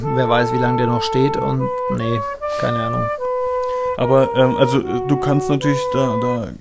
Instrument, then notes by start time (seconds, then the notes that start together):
saxophone
0.00 A4
1.57 B4
1.96 C#5
2.39 D5
3.17 B4
3.99 A#4
4.79 F#4
5.59 B4